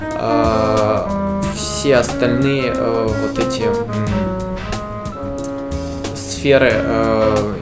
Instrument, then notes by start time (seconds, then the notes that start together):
bassoon
0.00 D#4
0.27 D4
0.49 C4
1.04 G3
1.55 G#3
2.06 C#4
2.57 C4
3.09 C#4
3.34 C4
3.59 A#3
3.86 G#3
4.09 F#3
4.62 G#3
5.13 C#3
6.68 C#4
7.19 C4